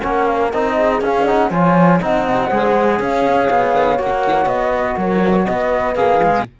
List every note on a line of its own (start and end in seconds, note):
0.00 0.53 A#3
0.00 0.51 C#4
0.00 0.74 A#4
0.00 0.26 F#5
0.26 0.51 F5
0.51 1.01 C4
0.51 1.03 D#4
0.51 1.01 D#5
0.76 1.50 G#4
1.01 1.50 C#4
1.01 1.26 C#4
1.01 1.24 F5
1.24 1.51 D#4
1.24 1.49 F#5
1.50 1.99 F3
1.50 2.00 F4
1.50 1.99 C#5
1.50 2.00 G#5
1.99 2.50 C4
1.99 2.50 D#4
1.99 2.47 D#5
1.99 3.01 F#5
2.47 2.99 G#3
2.47 3.97 G#4
2.47 2.97 C5
2.99 3.49 C#4
2.99 4.73 C#5
2.99 3.99 F5
3.50 3.99 B3
3.97 4.45 A#3
3.97 5.95 F#4
3.97 4.48 F#5
4.45 4.95 B3
4.45 4.97 D#5
4.73 4.97 B4
4.97 5.46 F#3
4.97 5.46 A#4
4.97 5.45 C#5
5.45 5.95 B3
5.45 6.45 B4
5.45 5.94 D#5
5.95 6.20 A#3
5.95 6.45 G#4
5.95 6.44 F5
6.22 6.45 G#3